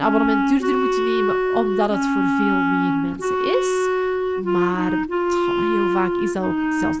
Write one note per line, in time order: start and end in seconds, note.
0.00 0.59 C#4
0.59 1.87 F#4
1.89 3.16 C#4
3.18 4.43 F#4
4.43 4.73 F4
4.73 5.05 D#4
5.08 6.35 F4
6.38 7.00 D#4